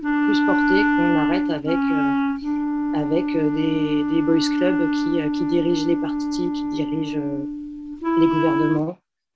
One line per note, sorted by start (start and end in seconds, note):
0.00 1.60 D4
1.62 2.38 C#4
2.38 7.98 D4
8.01 8.79 E4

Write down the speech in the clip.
plus porté, qu'on arrête avec, euh, avec euh, des, boys clubs qui, dirigent les partis, qui dirigent les gouvernements.